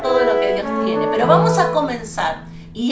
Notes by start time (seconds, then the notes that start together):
0.00 B3 E4 G#4 E5
0.60 A3 C#4 A4 C#5
0.93 D4
1.20 E3 E4 B4